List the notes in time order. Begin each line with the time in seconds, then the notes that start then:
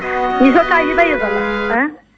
0.00 B3 F#4 D#5
0.31 C#4
0.59 B3 F#4 B4
0.89 A#3
1.18 G#3 G#4 F5